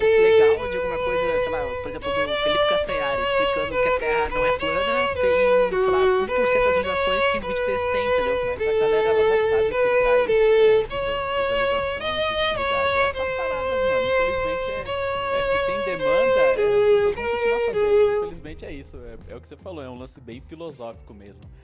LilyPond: \new Staff \with { instrumentName = "violin" } { \time 4/4 \tempo 4 = 105 a'4 b'2~ b'8 cis''8 | d''4 cis''4. b'8 ais'8 b'8 | cis''4 b'4 fis'4 b'4 | cis''4 b'2 a'4~ |
a'4 b'4 a'4 cis''4~ | cis''4 dis''4 cis''4 c''4~ | c''2 cis''2 | c''4 gis'4 ais'4 gis'4 | }